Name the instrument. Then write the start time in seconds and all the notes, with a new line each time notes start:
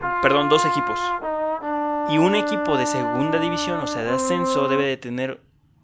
trombone
0.01 F4
1.22 D#4
1.61 D4
4.05 C4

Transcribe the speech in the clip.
perdón, dos equipos. Y un equipo de segunda división, o sea, de ascenso, debe de tener